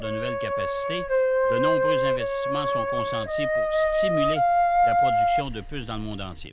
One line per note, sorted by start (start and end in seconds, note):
0.00 1.09 C#5
1.09 2.18 C5
2.18 3.26 C#5
3.26 4.34 D#5
4.34 5.43 F5